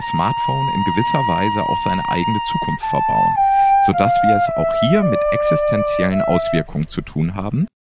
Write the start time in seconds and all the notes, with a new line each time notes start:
0.00 A#5
2.80 A5
3.35 G5
3.92 F5
4.46 E5
5.01 D5
6.09 E5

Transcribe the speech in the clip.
Smartphone in gewisser Weise auch seine eigene Zukunft verbauen, sodass wir es auch hier mit existenziellen Auswirkungen zu tun haben,